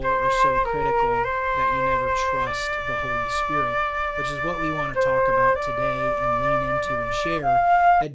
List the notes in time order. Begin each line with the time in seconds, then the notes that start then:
0.03 C5
0.64 A#4
1.24 C5
2.46 D5
4.95 C5
5.55 D5
7.42 F5